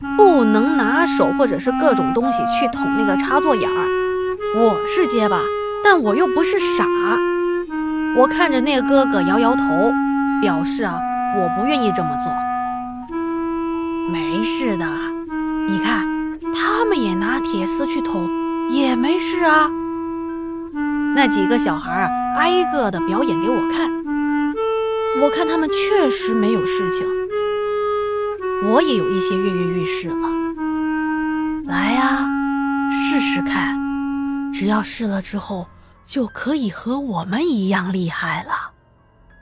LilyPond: \new Staff \with { instrumentName = "clarinet" } { \time 4/4 \tempo 4 = 55 cis'4. c'8 ais8 cis'8 fis'4 | gis'4. fis'8 f'4 dis'4 | cis'2 b2 | e'2 dis'4 e'4~ |
e'2. d'4 | b4 e'4 d'8 a'4 g'8 | fis'4 gis'4 fis'4. e'8 | dis'4 cis'2. | }